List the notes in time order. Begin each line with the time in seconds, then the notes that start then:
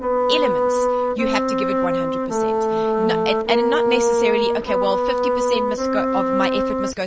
0.00 B3
1.17 C4
2.29 A3
3.46 A#3
4.66 B3
5.76 C4